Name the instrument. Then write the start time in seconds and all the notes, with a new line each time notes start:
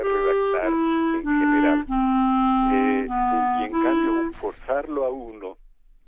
clarinet
0.00 G4
0.62 E4
1.22 D4
1.87 C4
3.06 B3
3.70 E4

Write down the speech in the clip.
a redactar en general. Eh, y en cambio, forzarlo a uno